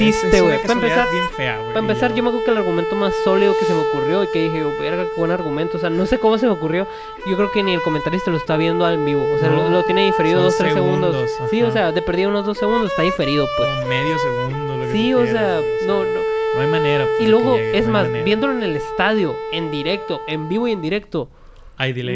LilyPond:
\new Staff \with { instrumentName = "violin" } { \time 4/4 \tempo 4 = 92 a'4 b'4 a'2~ | a'1~ | a'2. b'4~ | b'4 a'2.~ |
a'2.~ a'16 b'8 cis''16~ | cis''16 d''4 b'4 a'4.~ a'16~ | a'1~ | a'1 | }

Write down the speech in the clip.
Existe, güey. Para empezar, bien fea, güey, para empezar, yo me acuerdo que el argumento más sólido que se me ocurrió y que dije, yo, verga, qué buen argumento. O sea, no sé cómo se me ocurrió. Yo creo que ni el comentarista lo está viendo en vivo. O sea, No, lo, lo tiene diferido dos, tres segundos. segundos, Sí, o sea, de perdido unos dos segundos está diferido, pues. Como medio segundo, lo que Sí, tú o quieras, sea, güey, no, no. No hay manera. pues, Y luego, llegue, es no hay más, manera. viéndolo en el estadio, en directo, en vivo y en directo. Hay delay.